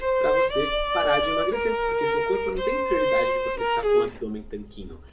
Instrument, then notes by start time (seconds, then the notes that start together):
violin
0.00 C5
0.50 D5
1.52 A#4
2.57 C5
3.57 A#4
3.83 G#4